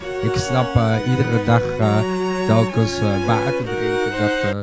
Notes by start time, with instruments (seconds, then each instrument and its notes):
0.00 cello A#3, viola F#4, violin C#5 F#5
0.44 viola C#4
0.90 cello B3, viola D#4, violin B4
1.59 viola F#4
1.80 cello F#3, violin C#5 A#5
2.69 cello C#4, viola F4, violin G#5
3.22 violin B4
3.64 cello D#4, viola F#4, violin A#4 F#5
4.09 viola D#4, violin C5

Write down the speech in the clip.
ik snap eh, iedere dag eh, telkens eh, water drinken, dat, eh,